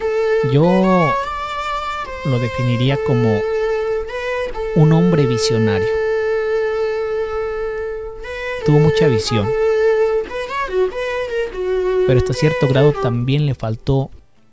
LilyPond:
\new Staff \with { instrumentName = "viola" } { \time 4/4 \tempo 4 = 146 a'4. b'8 cis''4 d''4~ | d''4 c''2 a'4~ | a'2 b'4 a'4~ | a'1~ |
a'1 | b'4 a'4. gis'8 a'4~ | a'4 b'8 cis''8 fis'8 b'4 ais'8 | fis'2 b'4 a'8 g'8 | }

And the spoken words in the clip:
Yo lo definiría como un hombre visionario. Tuvo mucha visión. Pero hasta cierto grado también le faltó